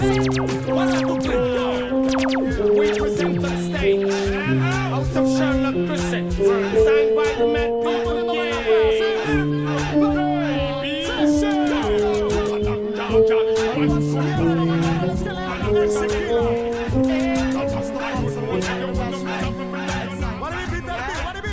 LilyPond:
\new Staff \with { instrumentName = "tuba" } { \time 4/4 \tempo 4 = 94 c4 c'4 b4 c'4 | gis4 f4 g4 c4 | c'4 f4 g8 a4 ais8~ | ais4. a4 d4 d'8~ |
d'8 cis'4 d'4 gis4.~ | gis8 a4 d4 e4 fis8~ | fis8 gis4 ais4 c'4 cis'8~ | cis'8 cis8 fis2. | }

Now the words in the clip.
saying? One, two, three, go. We present on stage out of Sherlock Crescent, signed by the Mad People Gang. Baby, What do we beat that beat? What do we